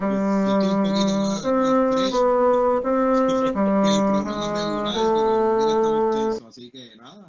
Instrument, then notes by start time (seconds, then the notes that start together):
bassoon
0.00 G3
1.43 C4
2.10 B3
2.83 C4
3.54 G3
4.23 G#3
4.93 A3